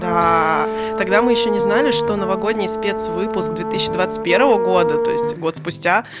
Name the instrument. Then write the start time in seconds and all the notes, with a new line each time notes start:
bassoon
0.00 A3
1.07 A#3
2.15 A3
4.27 A#3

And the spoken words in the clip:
Да, тогда мы еще не знали, что новогодний спецвыпуск 2021 года, то есть год спустя,